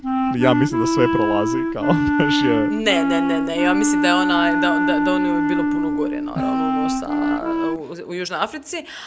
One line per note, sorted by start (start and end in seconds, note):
0.00 0.35 C4
0.36 0.69 D4
0.69 1.75 E4
1.78 2.82 D4
2.82 3.51 C#4
3.51 6.33 D4
6.33 7.03 C4
7.04 7.40 D4
7.41 7.76 E4